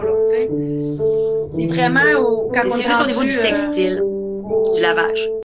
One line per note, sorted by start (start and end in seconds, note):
0.00 0.48 A3
0.48 0.97 D3
0.97 1.47 A3
1.53 1.99 E3
1.99 2.49 A3
2.49 2.97 B3
2.97 3.47 C#4
3.48 3.94 D4
3.94 4.44 G3
4.49 5.43 A3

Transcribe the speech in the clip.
Là, c'est vraiment au, quand on est, au niveau du euh, textile, du lavage